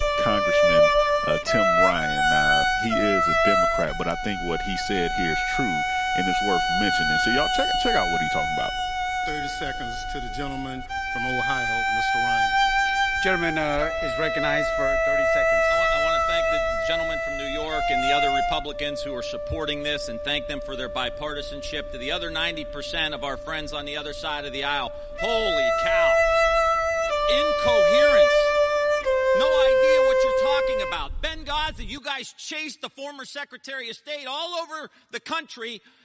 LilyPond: \new Staff \with { instrumentName = "violin" } { \time 4/4 \tempo 4 = 62 d''4. e''8 fis''4 e''4 | fis''1~ | fis''2.~ fis''16 g''8.~ | g''2~ g''16 e''4.~ e''16~ |
e''2~ e''16 f''4 d''8.~ | d''1~ | d''2 e''2 | d''2 c''2 | }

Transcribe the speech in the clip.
Congressman uh, Tim Ryan. Uh, he is a Democrat, but I think what he said here is true and it's worth mentioning. So y'all check check out what he's talking about. Thirty seconds to the gentleman from Ohio, Mr. Ryan. Gentleman uh, is recognized for 30 seconds. I want, I want to thank the gentleman from New York and the other Republicans who are supporting this and thank them for their bipartisanship. To the other 90% of our friends on the other side of the aisle, holy cow. Incoherence. No idea what you're talking about. Benghazi, you guys chased the former Secretary of State all over the country